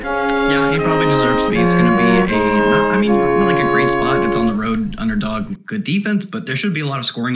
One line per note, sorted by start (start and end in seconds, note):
0.00 0.75 C#4
0.00 1.91 G#4
0.00 0.78 F5
0.75 1.50 C4
0.75 1.51 D#4
0.75 1.53 D#5
1.51 1.91 F3
1.51 2.26 F4
1.51 2.28 C#5
1.93 2.28 F#3
1.93 2.28 A#4
2.27 3.01 G#3
2.27 3.02 D#4
2.27 4.53 G#4
2.27 3.03 C5
3.01 4.51 C#3
3.01 4.53 F4
3.01 4.56 C#5